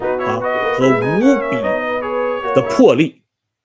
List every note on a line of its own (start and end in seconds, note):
0.00 0.58 B3
0.00 0.18 D#4
0.00 0.40 F#4
0.00 0.18 B4
0.18 0.38 E4
0.18 0.39 C#5
0.40 0.80 F#4
0.40 1.21 B4
0.40 0.81 D#5
0.61 0.81 A#3
0.80 1.22 G#3
0.80 1.00 E4
0.80 1.01 E5
1.01 1.21 D#4
1.01 1.21 G#5
1.21 1.62 A#3
1.21 1.62 C#4
1.21 1.80 C#5
1.21 1.41 F#5
1.41 1.61 E5
1.62 2.42 B3
1.62 2.01 D#4
1.62 2.01 D#5
1.80 2.41 B4
2.01 2.42 G#4
2.01 2.82 C#5
2.42 2.82 A#3
2.42 2.62 F#4
2.42 2.82 C#5
2.65 2.82 E4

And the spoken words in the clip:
啊和无比的魄力，